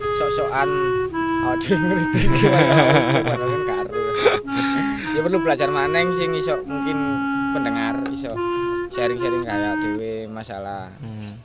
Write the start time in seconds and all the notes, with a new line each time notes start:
0.00 G#4
0.56 F#4
1.10 E4
1.67 D#4
2.23 E4
3.31 F#4
3.89 G#4
4.43 C#4
5.02 D#4
5.29 E4
5.56 F#4
6.64 C#4
8.33 F4
8.91 F#4
9.16 F4
9.46 D#4